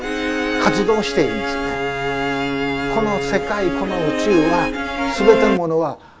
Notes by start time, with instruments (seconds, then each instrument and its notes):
0.00 cello C4, viola D#4, violin G#4 F#5
0.86 cello C#4, viola C#4, violin F5
1.72 cello C#3
3.42 cello C#4
3.87 cello C4, viola D#4, violin D#5
4.29 violin G#5
4.72 viola C#4, cello C#4, violin F5
4.97 violin A#4
5.14 cello A3, viola C4, violin C5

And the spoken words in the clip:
活動しているんですね。この世界この宇宙は全てのものは